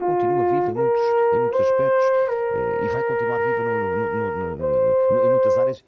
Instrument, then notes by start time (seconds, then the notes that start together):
horn
0.00 F4
0.75 A#4
1.52 C5
2.28 A#4
4.59 C5